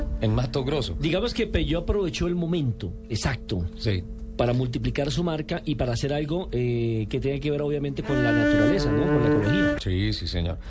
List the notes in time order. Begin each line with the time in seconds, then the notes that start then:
0.00 A3
8.09 D4
8.75 D3
9.44 D4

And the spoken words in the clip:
en Mato Grosso? Digamos que Peugeot aprovechó el momento exacto Sí. Para multiplicar su marca y para hacer algo eh, que tiene que ver obviamente con la naturaleza, ¿no? Con la ecología. Sí, sí, señor.